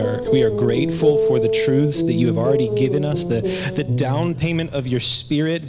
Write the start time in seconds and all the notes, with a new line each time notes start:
0.00 B3
0.25 A3
0.49 G#3
0.73 E3
0.99 A3
1.94 E3
2.43 A3
2.66 G#3
2.87 F#3
3.12 F3
3.41 F#3
3.87 B2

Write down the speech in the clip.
are, we are grateful for the truths that you have already given us, the, the down payment of your spirit